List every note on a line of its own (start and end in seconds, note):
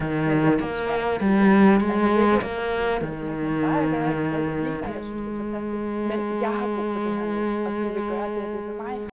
0.00 0.59 D#3
0.59 1.20 A#3
1.20 1.80 G3
1.80 2.41 G#3
2.41 3.01 A#3
3.01 4.83 D#3
4.85 9.09 G#3